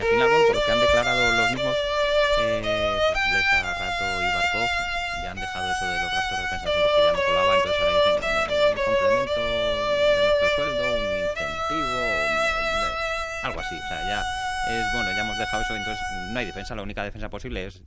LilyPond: \new Staff \with { instrumentName = "violin" } { \time 4/4 \tempo 4 = 115 ais'4 d''4 f''4 d''4~ | d''4 dis''4 g''4 f''4~ | f''2~ f''16 fis''4.~ fis''16~ | fis''8. d''4 cis''4 d''4 e''16~ |
e''16 d''8 cis''4 d''2~ d''16~ | d''4.~ d''16 e''2~ e''16~ | e''2 fis''2~ | fis''1 | }